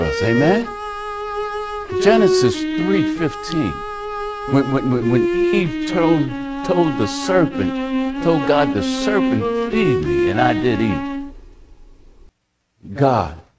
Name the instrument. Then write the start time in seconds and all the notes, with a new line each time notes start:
viola
0.00 A#4
0.63 G#4
1.89 F#4
2.53 D#4
3.16 G#4
5.01 F4
5.66 D#4
6.28 C#4
7.51 C4
8.13 C#4
8.76 C4
9.39 A#3
9.70 F#4
10.05 F4
10.34 D#4
10.66 C#4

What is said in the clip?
us. Amen? Genesis 3.15, when, when, when Eve told, told the serpent, told God, the serpent feed me, and I did eat. God